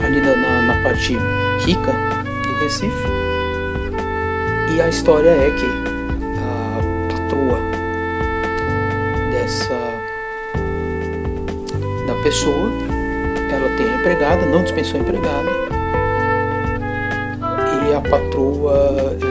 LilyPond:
\new Staff \with { instrumentName = "oboe" } { \time 4/4 \tempo 4 = 107 a'2 b'4 a'4 | cis''4 b'2 a'4~ | a'4 b'2 a'4~ | a'1~ |
a'1~ | a'4 b'2 a'4~ | a'2. b'4 | a'2 gis'4 e'4 | }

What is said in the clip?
ali da, na, na parte rica do Recife. E a história é que a patroa dessa da pessoa ela tem a empregada, não dispensou a empregada. E a patroa,